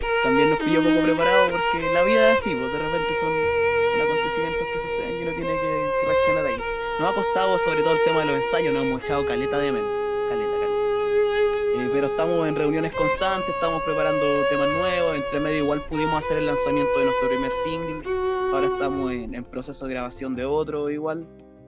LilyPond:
\new Staff \with { instrumentName = "violin" } { \time 4/4 \tempo 4 = 100 ais'4 dis'4 b'8 ais'8 c''4 | ais'1~ | ais'4 c''2 ais'4~ | ais'2. gis'4~ |
gis'1~ | gis'4. c''8 cis''2~ | cis''2~ cis''8 ais'8 b'4~ | b'2 fis'2 | }